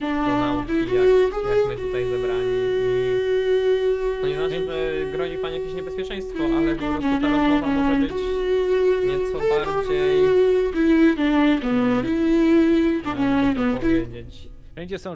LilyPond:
\new Staff \with { instrumentName = "viola" } { \time 4/4 \tempo 4 = 137 d'4. e'8 fis'4 gis'4 | fis'1~ | fis'1~ | fis'2~ fis'8 e'4 d'8 |
cis'8 d'4 cis'4 fis'4.~ | fis'4. a'8 g'8 fis'4.~ | fis'8 e'4 d'4 b4 e'8~ | e'4.~ e'16 d'16 cis'4 b8 e'8 | }